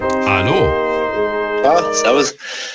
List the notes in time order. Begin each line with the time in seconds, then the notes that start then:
0.00 C4 D#4 G4 C5
0.56 A#3
1.12 G#3 G#4
1.70 A#4 D5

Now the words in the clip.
Hallo. Ah, servus.